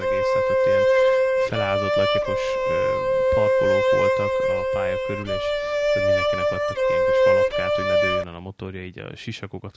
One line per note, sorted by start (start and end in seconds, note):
0.00 1.50 C5
1.53 2.24 D5
2.24 5.24 C5
5.26 6.75 D5
6.75 7.50 C5
7.51 8.24 D5